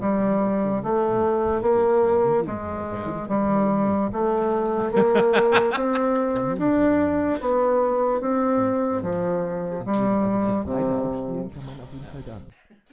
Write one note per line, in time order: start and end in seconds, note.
0.00 0.82 G3
0.83 1.61 A3
1.61 2.43 A#3
2.46 3.28 G#3
3.28 4.10 G3
4.12 4.91 A3
4.91 5.73 A#3
5.75 6.57 C4
6.58 7.40 D4
7.40 8.20 B3
8.20 9.02 C4
9.02 9.84 F3
9.84 10.65 G3
10.65 11.47 C3